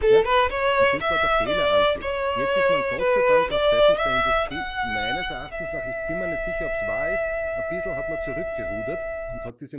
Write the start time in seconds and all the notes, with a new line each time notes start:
0.01 A4
0.24 B4
0.50 C#5
1.00 E5
1.46 D5
2.01 C#5
2.98 B4
3.50 D5
3.97 E5
4.50 F#5
5.50 E5